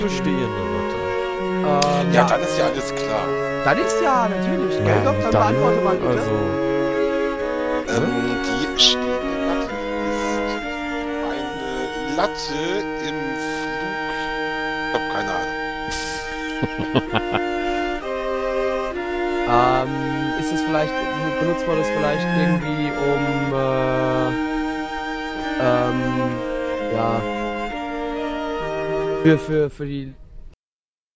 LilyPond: <<
  \new Staff \with { instrumentName = "violin" } { \time 4/4 \tempo 4 = 65 cis''2 dis''4 e''4~ | e''8 dis''2 cis''4.~ | cis''8 fis''4 dis''4 f''4. | fis''4. g''2~ g''8~ |
g''2~ g''8 f''4 dis''8~ | dis''8 f''4 g''2 gis''8~ | gis''8 f''4 g''2~ g''8~ | g''4 f''4. dis''4. | }
  \new Staff \with { instrumentName = "violin" } { \time 4/4 ais'2~ ais'8 c''8 cis''4~ | cis''4. c''4 gis'4.~ | gis'8 fis'2 b'4 ais'8~ | ais'1~ |
ais'2.~ ais'8 c''8~ | c''8 ais'2 c''4.~ | c''8 ais'2.~ ais'8 | c''2 ais'2 | }
  \new Staff \with { instrumentName = "viola" } { \time 4/4 fis'2. gis'4 | a'8 fis'4 dis'8 gis'16 fis'16 e'4. | dis'8 cis'4 b8 cis'8 dis'4 d'8~ | d'8 dis'2.~ dis'8~ |
dis'2~ dis'8 f'4 g'8~ | g'8 f'4 dis'2~ dis'8~ | dis'8 d'4 dis'2~ dis'8~ | dis'2 d'4 g'4 | }
  \new Staff \with { instrumentName = "cello" } { \time 4/4 fis8 gis8 ais8 fis8 f8 dis8 cis4 | a8 fis8 dis8 gis4 cis4 cis'8 | b8 ais4 b8 ais8 gis4 ais8~ | ais8 dis2.~ dis8~ |
dis4. dis'4 d'4 c'8~ | c'8 d'4 dis'4 c'4 gis8 | f8 ais4 dis'2 d'8 | c'8 ais8 gis4 ais4 dis4 | }
>>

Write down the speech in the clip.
Nur stehende Latte. Ähm, Ja, ja, dann ist ja alles klar. dann ist ja natürlich. Gell, Doc? Dann, beantworte mal bitte. Also, Ähm, die stehende Latte ist eine Latte im Flug. Ich habe keine Ahnung. Ähm, ist das vielleicht, benutzt man das vielleicht irgendwie um, äh, ähm, ja, für, für, für die,